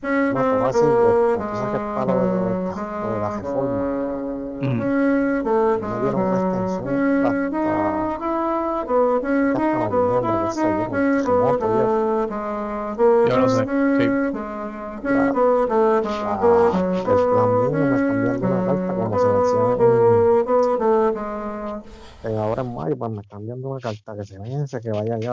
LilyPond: \new Staff \with { instrumentName = "bassoon" } { \time 4/4 \tempo 4 = 88 cis'8 c'8 ais4 gis4 fis4 | gis4 cis2 cis'4 | a8 gis8 fis4 cis'4 dis'4 | e'4 b8 cis'8 dis'8 b8 e'8 dis'8 |
cis'8 b8 a4 gis4 ais8 c'8 | cis'4 gis4 cis'8 b8 a8 gis8 | ais8 fis8 b4 cis'4 fis4 | b4 ais4 b8 a8 gis4 | }